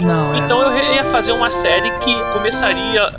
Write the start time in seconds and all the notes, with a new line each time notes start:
0.00 A3 E4 C#5 A5
0.47 D4 F4 D5
1.01 E4 G4 G5
1.24 C5
1.51 F4 A5
1.98 A#3 D5 G5
2.49 C4 E4 C5
2.73 A#4